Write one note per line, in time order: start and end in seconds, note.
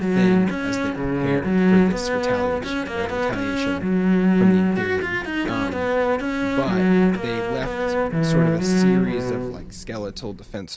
0.00 0.48 F#3
0.50 0.95 C#4
0.95 1.43 C#3
1.43 1.91 F#3
1.91 2.62 B3
2.63 2.86 C#4
2.86 3.09 A#3
3.09 3.33 B3
3.33 3.81 C#4
3.81 4.76 F#3
4.76 5.00 F#4
5.01 5.25 F4
5.25 5.48 D#4
5.49 5.72 C#4
5.72 6.19 B3
6.19 6.66 C#4
6.66 7.14 F#3
7.15 7.62 A#3
7.63 8.11 B3
8.11 8.58 E3
8.58 9.06 F#3
9.06 9.53 B2